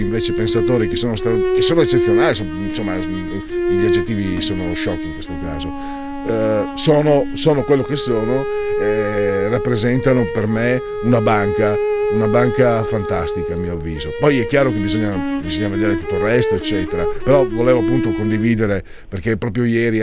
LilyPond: \new Staff \with { instrumentName = "viola" } { \time 4/4 \tempo 4 = 103 f'2 fis'4 f'4 | dis'2 f'4 dis'4~ | dis'4 cis'2.~ | cis'4 gis'2.~ |
gis'4 ais'4 gis'2~ | gis'1 | ais'4 dis'4 cis'8 dis'8 e'8 gis'8 | a'8 dis'8 gis'8 fis'8 e'2 | }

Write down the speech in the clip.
invece, pensatori che sono, stati, che sono eccezionali, sono, insomma, gli aggettivi sono shock in questo caso. Uh, sono, sono, quello che sono, eh, rappresentano per me una banca una banca fantastica a mio avviso. Poi è chiaro che bisogna, bisogna, vedere tutto il resto, eccetera, però volevo appunto condividere perché proprio ieri